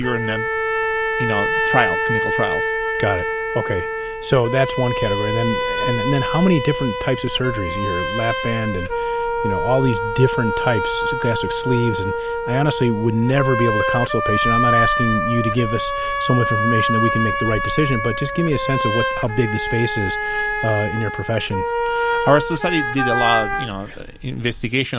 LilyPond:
\new Staff \with { instrumentName = "oboe" } { \time 4/4 \tempo 4 = 81 a'1~ | a'2 b'2~ | b'2 c''2 | ais'1~ |
ais'2 c''4 d''4~ | d''4 cis''2.~ | cis''4 c''4 gis'2~ | gis'4 ais'4. gis'8 g'4 | }